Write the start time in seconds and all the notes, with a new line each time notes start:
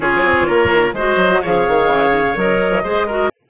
0.00 C#4 F4 G#4 C#5
0.24 C4
0.47 A#3 A#4
0.93 G#3 F#4 C5 D#5
1.16 F#3
1.41 F3 G#4 C#5 F5
1.68 D#3
1.87 C#3
2.36 F#3 A#4 D#5
2.83 G#3 G#4 C5
3.06 F#4 A#4